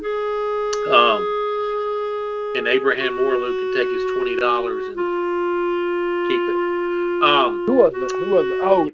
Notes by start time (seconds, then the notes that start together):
0.00 G#4
2.97 F#4
4.94 F4
7.90 F#4